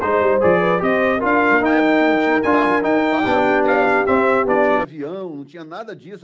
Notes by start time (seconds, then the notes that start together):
0.00 G#3 D#4 C5
0.20 G3
0.40 F3 G#4 D5
0.60 B4
0.78 C4 G4 C5 D#5
1.18 D4 F4 A#4
1.25 F5
1.60 D#4 G5
2.42 D4 F4 G#5
2.82 D#4 G5
3.22 B3 D4 G4
3.67 F5
4.06 C4 E5
4.45 B3 D4 D5